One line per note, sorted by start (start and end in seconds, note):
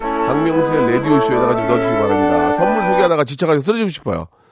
0.00 0.49 A3
0.00 0.50 C#4
0.00 1.55 E4
0.00 0.50 A4
0.50 1.05 G#3
0.50 1.01 B3
0.50 1.02 B4
1.02 1.81 A3
1.02 1.29 A3
1.02 1.28 C#5
1.29 1.55 B3
1.29 1.54 D5
1.54 2.08 C#4
1.54 2.59 A4
1.54 2.05 E5
1.81 2.05 E4
2.05 3.08 D4
2.05 2.58 D4
2.05 2.56 F#5
2.56 3.08 B3
2.56 3.08 B4
2.56 3.08 G5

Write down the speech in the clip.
박명수의 라디오 쇼에다가 좀 넣어주시기 바랍니다. 선물 소개하다가 지쳐가지고 쓰러지고 싶어요.